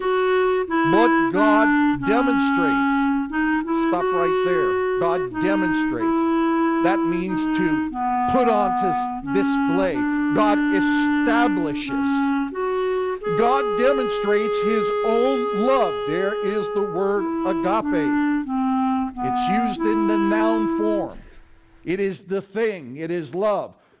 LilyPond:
\new Staff \with { instrumentName = "clarinet" } { \time 4/4 \tempo 4 = 91 fis'4 e'4 d'4 cis'4~ | cis'4 dis'8 e'8 fis'2 | dis'4 e'2 dis'4 | b2 cis'4 d'4~ |
d'2 cis'4 fis'4 | gis'1~ | gis'2 e'4 d'4 | c'4 b4 e'2 | }